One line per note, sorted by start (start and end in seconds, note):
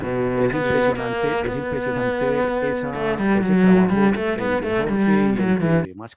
0.02 0.51 B2
0.52 0.96 B3
0.96 1.45 A#3
1.47 2.93 B3
2.94 3.18 A3
3.18 3.41 G3
3.41 3.89 F#3
3.89 4.13 G3
4.15 4.38 A3
4.38 4.62 B3
4.62 4.87 A3
4.87 5.36 G3
5.38 5.60 F#3
5.60 5.84 E3